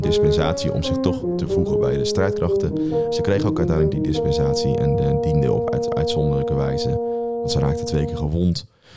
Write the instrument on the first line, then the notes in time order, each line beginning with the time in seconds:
tuba
0.01 G#3
0.41 C#4
0.82 C4
1.22 F3
1.48 G3
1.65 G#3
2.46 G3
2.70 D#3
2.91 A#3
3.34 D#3
3.54 F3
3.74 G3
3.92 D#3
4.14 A#3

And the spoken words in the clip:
dispensatie om zich toch te voegen bij de strijdkrachten. Ze kreeg ook uiteindelijk die dispensatie en uh, diende op uit, uitzonderlijke wijze. Want ze raakte twee keer gewond.